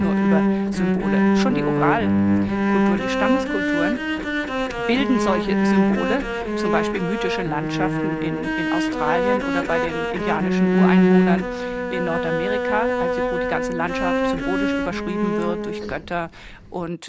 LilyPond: \new Staff \with { instrumentName = "cello" } { \time 4/4 \tempo 4 = 121 g4. fis8 g4 d4 | g,4 g4 c'4 d'4 | dis'8 d'8 c'8 ais8 gis4 g4 | c'8 ais8 gis4 ais4 dis4~ |
dis4 dis'4 b4 cis'8 b8 | ais8 gis8 fis2 b4~ | b1 | c'4 cis'4 gis2 | }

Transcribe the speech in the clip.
nur über Symbole. Schon die Oral Kulturen, die Stammeskulturen, bilden solche Symbole, zum Beispiel mythische Landschaften in, in Australien oder bei den indianischen Ureinwohnern in Nordamerika, also wo die ganze Landschaft symbolisch überschrieben wird durch Götter und